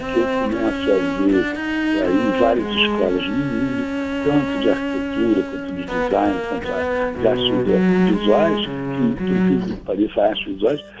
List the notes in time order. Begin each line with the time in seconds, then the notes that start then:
0.00 C4
0.52 C#4
1.32 D4
1.55 D#4
2.05 C4
2.57 G#3
3.08 C#4
5.87 B3
6.11 A#3
6.64 B3
7.16 B2
7.66 F#3
8.13 G#3
8.65 C#3
9.18 F#3